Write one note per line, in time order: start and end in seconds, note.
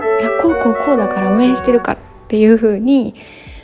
0.00 0.48 A3
0.00 0.23 A4
0.00 1.19 C#5
0.00 0.46 E5
0.24 0.47 G4
0.48 0.94 A#3
0.48 1.88 F#4
0.48 0.71 F#5
0.73 0.96 E5
0.94 1.40 B3
0.94 1.42 D5
1.19 1.63 B4
1.42 1.90 F#3
1.42 1.88 C#5
1.63 1.86 A#4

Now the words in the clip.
いやこうこうこうだから応援してるからっていう風に